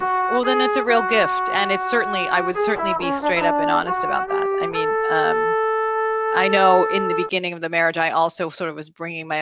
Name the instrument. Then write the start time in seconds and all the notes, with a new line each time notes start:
trombone
0.00 F#4
0.43 G#4
0.88 F#4
2.54 G#4
2.78 E4
3.01 C#4
3.21 D4
3.35 D4 E4
3.87 F#4
4.29 G4
4.73 A4